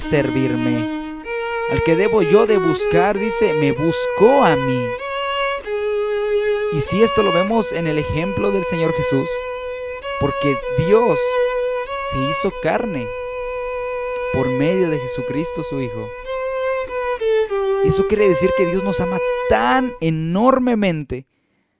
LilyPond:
\new Staff \with { instrumentName = "violin" } { \time 4/4 \tempo 4 = 96 dis'2 ais'4. gis'8 | fis'8 gis'8 ais'4 b'2 | cis''4 gis'2 cis''4 | b'1 |
cis''4 b'2 cis''4 | b'1~ | b'2 c''4 b'8 a'8 | g'4 c''4 b'2 | }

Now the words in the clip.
servirme. Al que debo yo de buscar, dice, me buscó a mí. Y si esto lo vemos en el ejemplo del Señor Jesús, porque Dios se hizo carne por medio de Jesucristo su Hijo. Y eso quiere decir que Dios nos ama tan enormemente